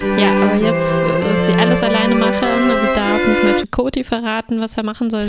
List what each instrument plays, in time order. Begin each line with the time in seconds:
0.00 cello G3, viola D4, violin G4 B4
0.60 cello E3, viola G4, violin C5
1.20 cello F3, viola A4, violin D5
1.80 cello G3, viola G4, violin B4
2.42 cello C4, violin C5 E5
3.00 cello D4, viola F4, violin B4 F5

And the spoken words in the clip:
ja, aber jetzt äh, sie alles alleine machen. Sie darf nicht mal Chakoti verraten, was er machen soll.